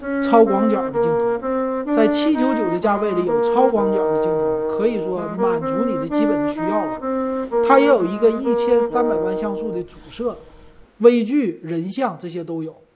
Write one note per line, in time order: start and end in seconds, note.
0.00 0.45 C#4
0.45 0.92 C4
0.92 1.39 A#3
1.41 1.85 C4
1.85 2.32 D4
2.33 2.80 D#4
2.81 3.26 G#3
3.26 3.73 A#3
3.75 5.15 D#3
5.15 5.37 G#3
5.37 5.60 A#3
5.60 6.07 C4
6.10 6.55 D4
6.55 7.00 D#4
7.00 7.47 C4
7.50 7.96 A#3
7.96 8.42 G#3
8.43 8.89 A#3
8.89 9.83 D#3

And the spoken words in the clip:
超广角的镜头，在七九九的价位里有超广角的镜头，可以说满足你的基本的需要了。它也有一个一千三百万像素的主摄。微距、人像这些都有，